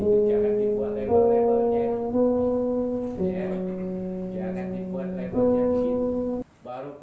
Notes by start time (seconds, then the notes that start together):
0.00 G#3
1.08 A#3
2.12 B3
3.18 F#3
5.34 B3